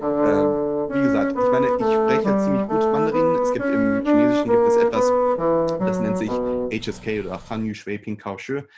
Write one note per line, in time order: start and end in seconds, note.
0.00 0.88 D3
0.88 1.33 C#4
1.34 1.78 B3
1.78 2.23 A3
2.23 2.67 G3
2.67 3.10 A3
3.10 3.55 B3
3.58 4.03 C#4
4.04 4.47 D4
4.47 4.91 A#3
4.92 5.37 B3
5.37 5.78 E3
5.78 6.23 F#3
6.26 6.71 B2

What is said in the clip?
Äh, wie gesagt, ich meine, ich spreche halt ziemlich gut Mandarin. Es gibt im Chinesischen gibt es etwas, das nennt sich HSK oder Hanyu Shui Ping Kao Shi,